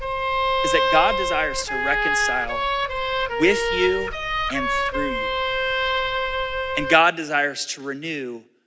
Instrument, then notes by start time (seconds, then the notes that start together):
oboe
0.00 C5
1.67 G#4
2.48 C#5
2.88 C5
3.29 A#4
4.11 D#5
4.53 C#5
4.92 C5